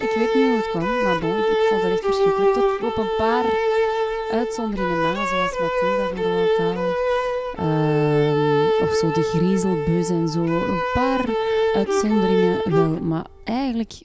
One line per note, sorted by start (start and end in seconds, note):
0.00 0.79 A4
0.80 1.21 B4
1.22 2.02 A4
2.02 2.81 G4
2.81 4.72 A4
4.76 5.15 B4
5.15 5.52 C#5
5.52 6.12 B4
6.16 6.75 A4
6.75 7.55 B4
7.55 10.46 A4
10.46 11.26 B4
11.26 11.86 A4
11.86 12.06 G4
12.09 12.69 A4
12.69 12.89 G4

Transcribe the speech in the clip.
ik weet niet hoe het kwam, maar bon, ik, ik vond dat echt verschrikkelijk. Tot op een paar uitzonderingen na, zoals Mathilda van Roald Dahl. Uh, of zo de griezelbus en zo. Een paar uitzonderingen wel, maar eigenlijk